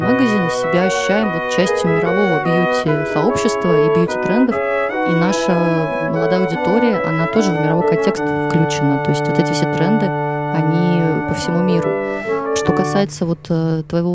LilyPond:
<<
  \new Staff \with { instrumentName = "trumpet" } { \time 4/4 \tempo 4 = 147 dis''4. e''8 fis''4 dis''4~ | dis''8 e''8 fis''4 dis''4 b'4 | cis''2 b'4 e''4 | fis''4 gis''2 fis''4~ |
fis''4 e''4 fis''4 e''4 | fis''1~ | fis''1~ | fis''4 e''4. d''4. | }
  \new Staff \with { instrumentName = "horn" } { \time 4/4 b'2 cis''4 b'4~ | b'4 cis''4 b'4 gis'4~ | gis'4 a'4 fis'4 cis''4 | b'2 cis''2 |
b'4. a'2~ a'8~ | a'1~ | a'1 | b'2 a'2 | }
  \new Staff \with { instrumentName = "trombone" } { \time 4/4 fis'1 | gis'4 fis'2 e'4~ | e'2 dis'4 gis'4 | fis'4 e'2. |
d'4 e'4. d'4 cis'8 | d'1~ | d'1~ | d'2 cis'4 fis'4 | }
  \new Staff \with { instrumentName = "tuba" } { \time 4/4 b,4 b4 ais4 b4 | ais8 gis8 ais4 b4 e'8 dis'8 | cis'4 a4 b4 cis'4 | dis'4 e'8 dis'8 cis'8 b8 a4 |
b4 cis'4 d'4 a4 | d1~ | d2. d'8 cis'8 | b8 a8 g4 a4 d4 | }
>>